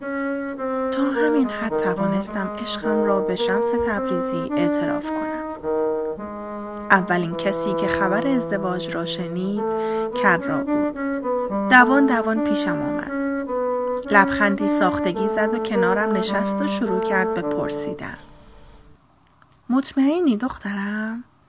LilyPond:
\new Staff \with { instrumentName = "bassoon" } { \time 4/4 \tempo 4 = 107 cis'4 c'4 ais8 gis8 dis8 g8 | gis4 dis4 ais4 c'4 | d'4 dis'4 dis4 gis4~ | gis4 e2.~ |
e4 a4 b8 cis'8 d'8 cis'8 | b8 g8 a4 d'4~ d'16 cis'8. | b4 cis'4 d'4 a4 | ais8 a8 g4 a4 d4 | }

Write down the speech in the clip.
تا همین حد توانستم عشقم را به شمس تبریزی اعتراف کنم. اولین کسی که خبر ازدواج را شنید را بود. دوان دوان پیشم آمد. لبخندی ساختگی زد و کنارم نشست و شروع کرد به پرسیدن. مطمئنی دخترم؟